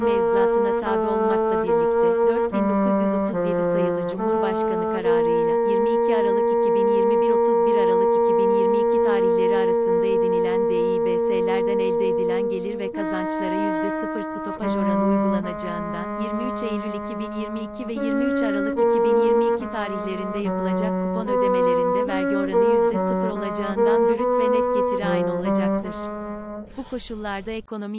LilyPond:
\new Staff \with { instrumentName = "bassoon" } { \time 4/4 \tempo 4 = 72 ais4 a4 ais4 g4 | f4 a4 ais2~ | ais1~ | ais2.~ ais8 dis'8~ |
dis'4. g4 gis4.~ | gis4. cis'4 ais4 gis8~ | gis8 fis4 b4 cis'8 ais8 fis8 | gis8 ais8 b4 f8 g8 gis4 | }